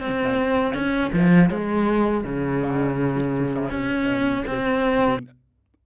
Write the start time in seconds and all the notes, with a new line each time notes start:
0.00 C4
0.73 C#4
1.12 F3
1.49 G#3
2.24 C#3
3.70 C#4
4.46 C4